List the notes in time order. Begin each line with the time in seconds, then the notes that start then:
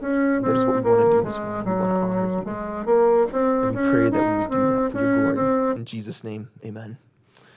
0.00 C#4
0.41 C4
0.83 A#3
1.23 G#3
1.64 F#3
2.44 G#3
2.85 A#3
3.32 C4
3.73 C#4
4.11 D#4
4.49 C4
4.93 C#4
5.34 C4